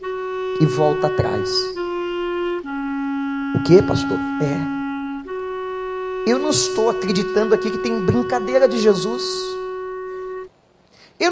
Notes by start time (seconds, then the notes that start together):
0.00 F#4
1.74 F4
2.63 C#4
5.24 F#4